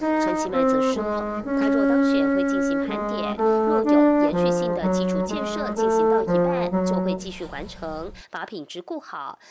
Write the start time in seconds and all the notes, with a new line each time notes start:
0.00 D#4
0.52 C4
0.95 G#3
1.44 C#4
2.87 G#3
3.36 A3
3.83 D4
4.31 F3
4.81 F#3
5.28 G#3
5.75 A3
6.26 F3
6.70 F#3